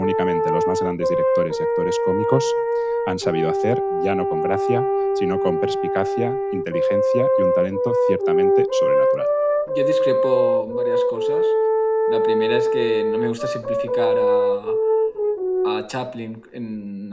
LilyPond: \new Staff \with { instrumentName = "horn" } { \time 4/4 \tempo 4 = 121 a'2 c''4 ais'4~ | ais'2~ ais'8 g'4.~ | g'1~ | g'4. c''2 b'8~ |
b'8 g'4 c''4 d''4 c''8~ | c''4. b'4 a'4.~ | a'2. d''8 cis''8 | b'4. a'4 gis'8 fis'4 | }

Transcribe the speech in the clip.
únicamente los más grandes directores y actores cómicos han sabido hacer, ya no con gracia, sino con perspicacia, inteligencia y un talento ciertamente sobrenatural. Yo discrepo varias cosas. La primera es que no me gusta simplificar a, a Chaplin en